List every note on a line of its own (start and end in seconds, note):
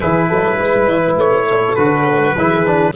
0.00 0.30 E3
0.00 1.77 E4
0.00 0.28 G#4
0.00 1.17 B4
0.28 0.58 F#3
0.28 0.58 A4
0.58 0.87 G#3
0.58 1.46 B4
0.87 1.16 E3
1.16 1.75 A3
1.16 1.75 C#5
1.46 2.34 A4
1.75 2.36 D3
1.75 2.35 F#4
1.75 2.91 B4
2.36 2.91 E3
2.36 2.66 E4
2.36 2.91 G#4
2.66 2.91 D4